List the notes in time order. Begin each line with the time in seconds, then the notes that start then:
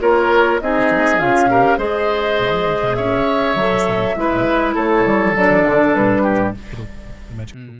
0.00 A#3 F4 A#4 C#5
0.60 C4 D#4 G#4 D#5
1.18 C#4 F4 F5
1.49 G4 A#4
1.77 G#3 G#4 C5 D#5
2.94 C#4 C#5 E5
3.55 F#3 A4
4.16 G#3 E4 B4
4.75 A3 A4 C#5
5.05 G3
5.35 F#3 D4 D5
5.64 D3
5.94 G3 B4
6.22 G4